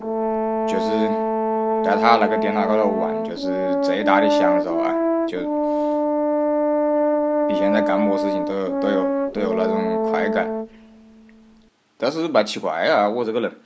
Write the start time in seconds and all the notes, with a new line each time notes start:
0.00 A3
3.35 C#4
3.98 D4
4.65 E4
5.35 D4
8.65 C#4
9.35 A3